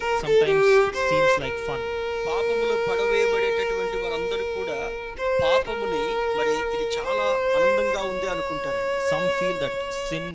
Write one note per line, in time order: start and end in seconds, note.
0.00 0.22 A#4
0.26 0.45 A4
0.45 0.92 G4
0.93 1.40 C5
1.40 5.15 A#4
5.17 5.64 C5
5.65 7.04 A#4
7.04 7.98 C5
7.98 10.31 C#5